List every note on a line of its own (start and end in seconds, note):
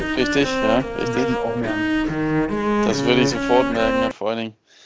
0.00 0.19 D#4
0.19 0.40 D4
0.43 0.80 C4
0.80 1.64 A#3
1.66 2.08 D#4
2.08 2.49 D#3
2.49 2.91 G#3
2.91 3.33 C#3
3.34 3.75 C#4
3.75 4.11 C4